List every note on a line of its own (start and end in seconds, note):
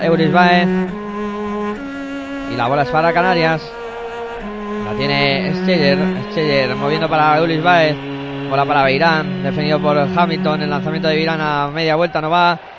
0.00 0.88 F#3
0.89 1.76 G#3
1.76 2.64 C#4
2.67 3.52 B3
3.52 4.40 A#3
4.42 5.29 G#3
5.29 6.16 F#3
6.16 7.04 G#3
7.04 8.81 C#3
8.82 11.47 F#3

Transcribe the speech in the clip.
Euris Baez. Y la bola es para Canarias. La tiene Scheller. Scheller moviendo para Eulis Baez. Bola para Beirán. Defendido por Hamilton. El lanzamiento de Beirán a media vuelta no va.